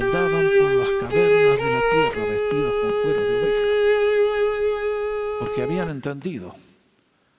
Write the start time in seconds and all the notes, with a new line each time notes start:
0.00 G4
1.10 G#4
1.59 A#4
2.13 G#4